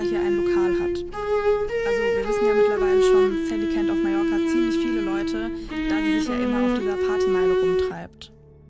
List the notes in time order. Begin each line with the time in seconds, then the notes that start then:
0.00 F4
1.12 G#4
1.68 A#4
2.24 G#4
2.77 F#4
3.30 E4
5.70 D#4
6.26 B3
6.80 F#4